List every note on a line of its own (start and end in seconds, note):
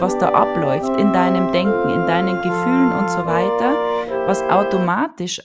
0.00 0.81 B3
0.00 0.82 D4
0.00 1.62 G4
0.00 0.81 D5
0.81 1.62 C4
0.81 2.44 C4
0.81 1.62 E5
1.62 2.43 A3
1.62 2.45 F4
1.62 3.24 F5
2.43 3.24 F3
2.43 4.06 F4
2.43 3.23 A4
3.23 4.87 A#3
3.23 4.04 A#4
3.23 4.05 D5
4.05 4.87 E4
4.05 4.86 G4
4.05 4.87 C5